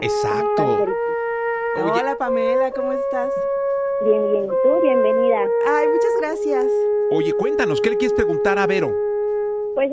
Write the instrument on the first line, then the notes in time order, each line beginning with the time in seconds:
horn
0.00 G#4
0.86 A#4
2.24 C5
2.71 C#5
4.49 C5
5.36 A#4
6.27 G#4